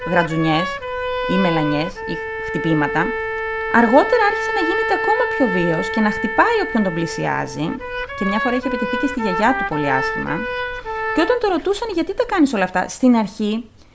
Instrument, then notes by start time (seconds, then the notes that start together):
oboe
0.00 B4
0.29 C#5
0.80 B4
1.95 A4
7.79 B4
8.07 C#5
8.61 B4
9.17 A4
9.43 G4
9.70 A4
10.26 B4
10.84 A4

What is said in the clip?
γρατζουνιές ή μελανιές ή χτυπήματα. Αργότερα άρχισε να γίνεται ακόμα πιο βίαιος και να χτυπάει όποιον τον πλησιάζει και μια φορά είχε επιτεθεί και στη γιαγιά του πολύ άσχημα. Και όταν το ρωτούσαν γιατί τα κάνεις όλα αυτά, στην αρχή